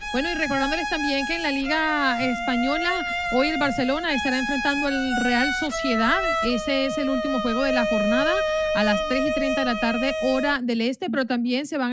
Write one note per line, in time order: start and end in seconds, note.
0.00 1.62 G#5
1.64 4.07 F5
4.07 4.87 G#5
4.87 5.68 F#5
5.71 6.49 E5
6.49 10.54 D#5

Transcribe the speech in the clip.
Bueno, y recordándoles también que en la Liga Española, hoy el Barcelona estará enfrentando al Real Sociedad. Ese es el último juego de la jornada a las 3 y 30 de la tarde, hora del este, pero también se van